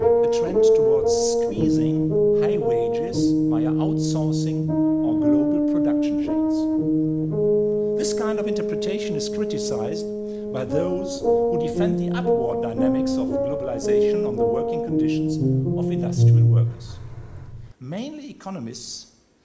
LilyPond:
\new Staff \with { instrumentName = "tuba" } { \time 4/4 \tempo 4 = 115 ais4 a4 ais4 dis4 | gis4 ais4 dis2~ | dis4 dis'4 d'2 | dis'4 dis4 gis2~ |
gis1~ | gis8 cis'4 ais4 f4 ais8~ | ais8 c'4 cis'4 gis4 ais8~ | ais8 dis4 c8 f4 ais,4 | }